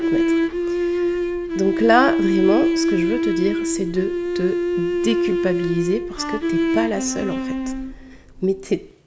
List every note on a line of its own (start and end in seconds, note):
0.00 0.49 E4
0.51 1.49 F4
1.49 3.94 E4
3.94 6.16 F4
6.16 6.41 D4
6.41 6.90 E4
6.92 7.91 C4